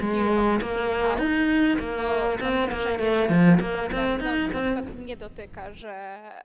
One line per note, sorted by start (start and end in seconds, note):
0.00 0.60 G#3
0.61 1.18 A#3
1.18 1.78 D#4
1.79 2.39 A#3
2.40 2.70 C4
2.71 2.99 A#3
2.99 3.29 A3
3.29 3.59 F3
3.60 3.90 A#3
3.92 4.19 C4
4.19 4.49 D#4
4.52 4.82 C4